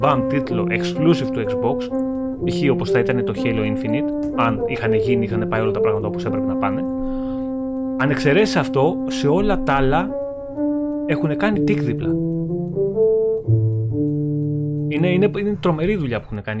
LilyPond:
\new Staff \with { instrumentName = "tuba" } { \time 4/4 \tempo 4 = 125 c'4 f4 c'4 b4 | c'4 f4 g4 c'4 | d'4 c'8 ais8 a8 g8 f8 g8 | a8 f8 c'2.~ |
c'1~ | c'4 cis'4 d'2 | d4 e4 f8 g8 a4 | a,4 d2. | }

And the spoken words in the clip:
BAM τίτλο exclusive του Xbox, π.χ. όπως θα ήταν το Halo Infinite, αν είχαν γίνει, είχαν πάει όλα τα πράγματα όπως έπρεπε να πάνε. Αν εξαιρέσει αυτό, σε όλα τα άλλα έχουν κάνει τικ δίπλα. Είναι, είναι, είναι τρομερή δουλειά που έχουν κάνει.